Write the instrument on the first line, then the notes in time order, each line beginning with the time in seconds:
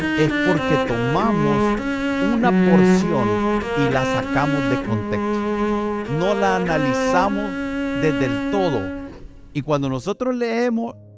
cello
0.00 D#4
0.29 D4
0.57 C4
0.89 A#3
1.21 G#3
1.77 C#4
2.43 F#3
3.01 G#3
3.61 A#3
3.94 C4
4.23 C#4
4.85 G#3
6.05 A#3
6.68 C4
7.26 C#4